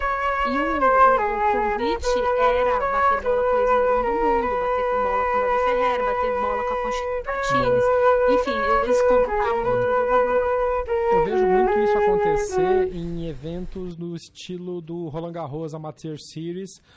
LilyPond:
\new Staff \with { instrumentName = "flute" } { \time 4/4 \tempo 4 = 149 cis''2 c''4 gis'4~ | gis'8 ais'8 b'2 cis''4 | b'2 ais'4 b'4~ | b'1~ |
b'2 cis''4 b'4~ | b'4 cis''4 b'4 gis'8 ais'8 | b'2. ais'4 | fis'4 gis'2 fis'4 | }